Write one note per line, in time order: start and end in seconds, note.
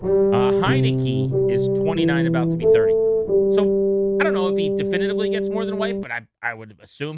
0.01 0.65 G3
0.65 1.30 C3
1.32 1.94 G3
1.94 2.60 E3
2.61 3.26 A3
3.27 6.03 G3